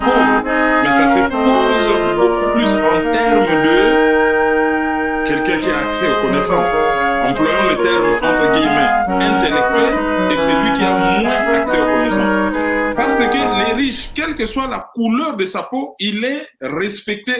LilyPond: <<
  \new Staff \with { instrumentName = "flute" } { \time 4/4 \tempo 4 = 139 gis'4 dis''4 f''4 dis''4~ | dis''4 d''4 dis''4 f''4 | g''1~ | g''4 dis''2 f''4~ |
f''4 dis''4 cis''4 dis''4 | f''4 fis''4 dis''2 | gis''4 fis''4 e''4 dis''4 | cis''4 b'4 ais'8 gis'4. | }
  \new Staff \with { instrumentName = "oboe" } { \time 4/4 dis'4 gis'4. ais'8 c''4~ | c''4 ais'2.~ | ais'1~ | ais'4 c''2 cis''4~ |
cis''4 c''4 ais'8 gis'8 fis'4 | gis'4 ais'4 fis'4 b'4~ | b'4 ais'4 gis'4 fis'8 gis'8 | ais'4 gis'4 g'4 dis'4 | }
  \new Staff \with { instrumentName = "clarinet" } { \time 4/4 c'4 dis'4 cis'4 c'8 fis'8 | f'2 dis'4. d'8 | dis'1~ | dis'2 gis'2~ |
gis'4. fis'8 f'4 dis'8 cis'8 | b4 cis'4 b8 cis'8 dis'4 | cis'2 b8 cis'8 dis'4~ | dis'2 cis'8 b4. | }
  \new Staff \with { instrumentName = "bassoon" } { \time 4/4 gis4 c'4 cis'4 a4~ | a4 ais8 gis8 g8 dis8 ais4 | dis1~ | dis4 gis4. fis8 f8 dis8 |
cis4 gis4 ais4 b8 ais8 | gis4 fis4 b8 ais8 gis8 fis8 | e4 fis4 gis8 ais8 b4 | g4 gis4 dis4 gis,4 | }
>>